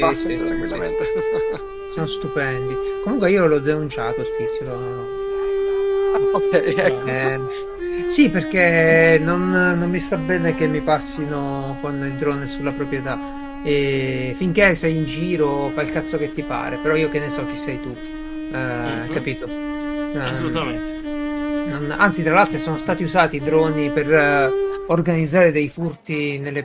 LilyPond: \new Staff \with { instrumentName = "viola" } { \time 4/4 \tempo 4 = 77 e'4 a'4 g'2~ | g'4 a'4 g'2~ | g'2 f'8 dis'8 cis'4~ | cis'4 c'4 cis'2~ |
cis'2. dis'4~ | dis'4 d'2 dis'4~ | dis'4 d'4 dis'4 d'4 | dis'2 d'4 g'4 | }